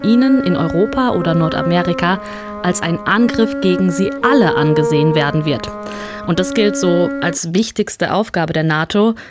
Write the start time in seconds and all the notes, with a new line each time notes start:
0.00 C#4
1.09 C4
2.10 G#3
3.16 C#4
4.21 A#3
5.26 G#3
6.32 C#4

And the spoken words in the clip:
ihnen in Europa oder Nordamerika als ein Angriff gegen sie alle angesehen werden wird. Und das gilt so als wichtigste Aufgabe der NATO.